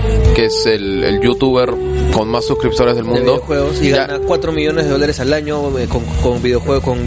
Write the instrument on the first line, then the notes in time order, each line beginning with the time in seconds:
horn
0.00 A4
0.80 G4
1.39 F#4
2.22 A4
3.04 B4
3.47 F#4
4.07 G4
4.49 F#4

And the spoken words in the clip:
que es el, el youtuber con más suscriptores del de mundo. videojuegos y Ya- gana 4 millones de dólares al año eh, con, con videojuegos con